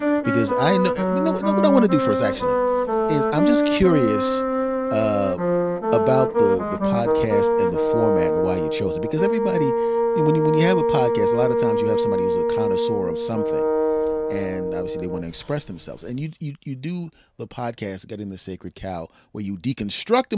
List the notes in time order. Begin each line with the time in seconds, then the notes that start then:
0.00 D4
0.23 C#4
0.47 B3
0.96 F#3
1.41 G3
1.87 C4
2.39 B3
2.86 A3
3.34 D4
3.82 C4
5.37 F3
5.80 A3
6.33 A#3
6.58 G#3
6.79 G3
7.03 D#3
7.29 A#3
7.71 D#3
9.16 A#3
13.32 D#3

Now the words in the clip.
Because I know, no, no what I want to do first actually is I'm just curious uh, about the the podcast and the format and why you chose it. Because everybody when you when you have a podcast a lot of times you have somebody who's a connoisseur of something. And obviously they want to express themselves. And you you, you do the podcast Gutting the Sacred Cow where you deconstruct a